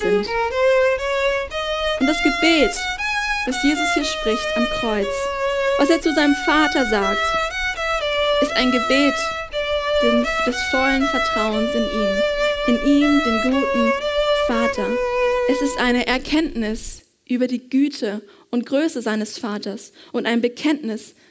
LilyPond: \new Staff \with { instrumentName = "violin" } { \time 4/4 \tempo 4 = 120 gis'8 ais'8 c''4 cis''4 dis''4 | f''4. fis''8 gis''4 fis''8 f''8 | dis''2 cis''2 | fis''2 e''4 fis''8 e''8 |
d''4 e''2 d''4~ | d''8 e''8 fis''4 e''4 d''4~ | d''2 e''4 cis''4 | d''4 cis''8 b'2~ b'8 | }